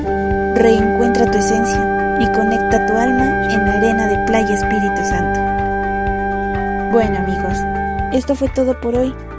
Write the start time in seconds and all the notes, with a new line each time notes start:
0.00 G3 D4 A#4 G5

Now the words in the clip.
Reencuentra tu esencia y conecta tu alma en la arena de Playa Espíritu Santo. Bueno amigos, esto fue todo por hoy.